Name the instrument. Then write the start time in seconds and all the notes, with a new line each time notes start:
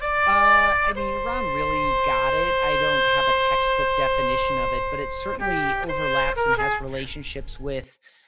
oboe
0.00 D5
0.95 C5
5.39 G4
5.88 C5
6.36 A#4
6.57 G#4